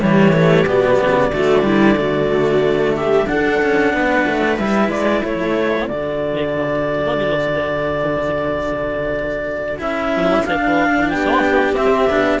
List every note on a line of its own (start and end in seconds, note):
0.00 0.65 E3
0.00 0.32 G3
0.00 1.33 G4
0.00 0.66 C#5
0.32 0.65 A3
0.65 0.98 B2
0.65 1.32 B3
0.65 2.96 D5
1.01 1.30 C#3
1.30 3.26 D3
1.30 1.62 A3
1.30 1.65 F#4
1.62 1.95 G3
1.62 1.98 E4
1.97 3.25 A3
1.97 2.95 F#4
2.95 3.28 G4
2.95 3.27 E5
3.25 4.56 D4
3.25 3.61 D4
3.25 3.94 A4
3.25 4.57 F#5
3.62 3.93 C#4
3.93 4.25 B3
3.93 5.24 B4
4.26 4.58 A3
4.58 4.89 G3
4.58 5.89 E4
4.58 4.90 E5
4.89 5.21 G#3
4.89 5.23 D5
5.24 5.89 A3
5.24 11.11 A4
5.24 5.88 C#5
5.88 9.81 D3
5.88 9.78 F#4
5.88 9.79 D5
9.78 10.46 C#4
9.78 10.43 E4
9.78 10.45 E5
10.45 11.76 D4
10.45 11.12 D4
10.45 11.09 F5
11.09 11.73 B3
11.09 12.39 G4
11.09 11.74 G5
11.73 12.05 C4
11.73 12.09 C4
11.73 12.39 E5
12.07 12.39 B3
12.07 12.39 D4